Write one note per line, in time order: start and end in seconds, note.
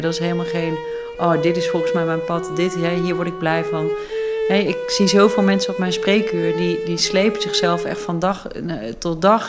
0.00 1.16 A#4
1.16 2.32 B4
2.32 3.48 F#4
3.48 4.06 G#4
4.09 4.66 A4
4.66 5.83 B4
5.83 7.01 A4
7.02 8.20 G#4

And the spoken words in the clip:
Dat is helemaal geen, oh, dit is volgens mij mijn pad. Dit, hè, hier word ik blij van. Ik zie zoveel mensen op mijn spreekuur, die, die slepen zichzelf echt van dag eh, tot dag.